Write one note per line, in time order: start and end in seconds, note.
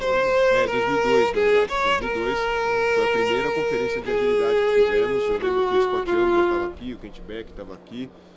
0.00 0.66 C5
0.66 1.33 A#4
1.34 1.68 G#4
1.68 2.00 C#5
2.00 4.03 A#4
4.05 5.40 G#4
5.41 6.06 F#4
6.06 6.73 F4